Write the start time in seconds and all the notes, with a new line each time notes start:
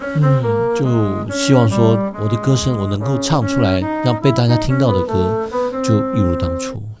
0.00 C#4
0.21 C4
0.42 A#3
0.83 G#3
1.28 C#4
1.69 G3
2.12 G#3
2.99 C#3
3.39 C#4
3.80 D#4
4.21 E4
4.48 D#4
4.68 C#4
4.86 B3
5.06 A3
5.50 B3
5.71 C4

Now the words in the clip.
嗯，就希望说我的歌声我能够唱出来，让被大家听到的歌。就一如当初，